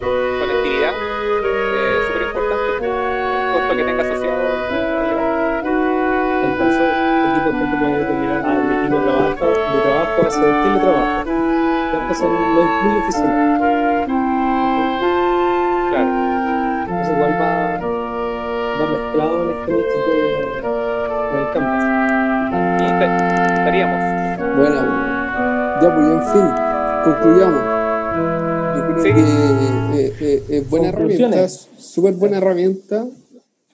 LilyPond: <<
  \new Staff \with { instrumentName = "flute" } { \time 4/4 \tempo 4 = 64 dis''2. fis''4 | dis''4 e''4 fis''4 g''4 | fis''2 e''4 fis''4 | gis''4 a''4 f''4 g''4 |
a''4 g''4 f''4 d''4~ | d''4 c''4 d''4 e''4 | f''2 cis''4 d''4 | e''8 d''8 cis''4 b'4 a'4 | }
  \new Staff \with { instrumentName = "oboe" } { \time 4/4 b'4. cis''4 b'8 cis''4~ | cis''8 b'4 ais'8 b'2~ | b'4 a'8 b'8 cis''4 d''8 cis''8 | b'4 cis''4 a'8 f'8 c''4~ |
c''4 ais'4 a'4 ais'4~ | ais'4 c''4 ais'8 a'8 g'4 | a'2 fis'2 | e'1 | }
  \new Staff \with { instrumentName = "clarinet" } { \time 4/4 fis'4 gis'8 ais'4 gis'8 fis'4~ | fis'4 e'4 fis'4 e'4 | d'8 e'8 fis'8 g'8 a'2 | e'2 d'8 ais'8 e'4 |
f'4. e'8 f'2~ | f'2. c'4~ | c'2 cis'4 b4~ | b4 a4 gis4 cis'4 | }
  \new Staff \with { instrumentName = "tuba" } { \time 4/4 b8 ais8 gis8 g8 gis4 ais4 | b4 cis'4 dis'4 e'4 | b8 cis'8 d'4 a4 d'4 | e'4 a4 d'4 c'4 |
f'4 c'4 f4 ais4~ | ais4 a4 ais4 c'4 | f2 ais4 b4 | gis4 a4 e4 a,4 | }
>>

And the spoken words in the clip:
conectividad, es súper importante. po. El costo que tenga asociado es relevante. Tal cual. Incluso aquí, por ejemplo, puede determinar, ah, mi equipo trabaja, de trabajo hace teletrabajo. Ya cual. no incluye oficina. ¿Ok? Claro. Entonces igual va, va mezclado en este mix de, del Canvas. Y te- estaríamos. Pues. Ya, pues, ya en fin, concluyamos. Yo creo Sí. que eh, eh, es buena herramienta, súper buena herramienta